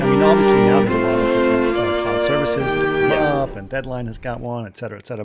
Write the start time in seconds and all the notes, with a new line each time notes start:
0.00 G3 D4 G4 A#4
0.85 A3 C4 F4 C5
1.71 A#3 D5
2.58 D#3 G4 G5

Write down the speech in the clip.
I mean, obviously now there's a lot of different uh, cloud services that have come Yeah. up, and Deadline has got one, et cetera, et cetera.